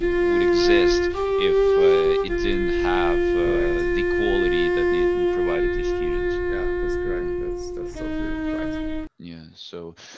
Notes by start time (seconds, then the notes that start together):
0.01 F4
1.13 G4
2.27 F4
7.95 D#4